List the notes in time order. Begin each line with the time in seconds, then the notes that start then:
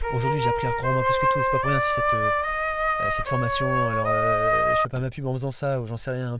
0.02 A#4
0.83 C5
1.63 D5
2.43 D#5
3.25 C#5
4.04 D#5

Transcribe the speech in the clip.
Aujourd'hui, j'ai appris à en moi plus que tout. C'est pas pour rien si cette, euh, cette formation. Alors, euh, je fais pas ma pub en faisant ça, ou j'en sais rien un